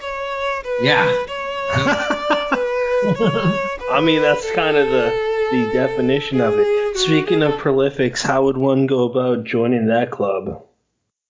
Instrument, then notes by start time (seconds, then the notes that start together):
violin
0.00 C#5
0.63 B4
1.27 C#5
1.91 D5
2.53 B4
3.14 C#5
3.79 B4
4.42 A4
6.33 G#4
6.94 F#4
7.25 G#4
7.44 A4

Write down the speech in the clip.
Yeah. I mean, that's kind of the the definition of it. Speaking of prolifics, how would one go about joining that club?